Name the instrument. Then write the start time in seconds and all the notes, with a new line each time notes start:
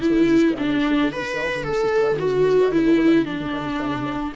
viola
0.00 E4
0.58 D4
1.12 B4
1.63 A4
2.18 F#4
2.71 E4
3.25 D4